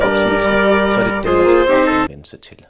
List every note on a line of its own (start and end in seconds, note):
0.00 0.42 G2
0.00 1.25 G4
0.00 1.25 A#4
0.00 1.23 D5
0.42 1.25 G3
1.24 1.44 G#3
1.24 1.66 F4
1.24 1.67 G#4
1.24 2.07 C5
1.44 1.65 A#3
1.65 2.07 C4
1.65 2.07 D#4
1.65 1.86 G4
1.86 2.06 A4